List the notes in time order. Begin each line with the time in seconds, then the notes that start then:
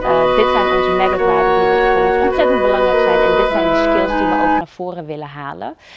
0.00 B3 F#4 B4 D#5
1.17 A#3 C#5 F#5
2.30 B3 B4 D#5
2.90 A#3
3.48 G#3 E4 E5
4.07 D#4 G#5